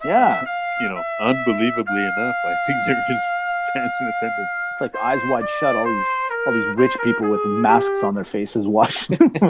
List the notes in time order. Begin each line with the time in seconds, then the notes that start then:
0.00 E5
0.45 F5
0.95 E5
1.85 F5
4.93 C5
5.40 D5
5.85 C5
6.29 A#4
6.77 C5
6.98 A#4
7.23 G#4
7.68 G4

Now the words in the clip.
Yeah. You know, unbelievably enough, I think there is fans in attendance. It's like eyes wide shut. All these all these rich people with masks on their faces watching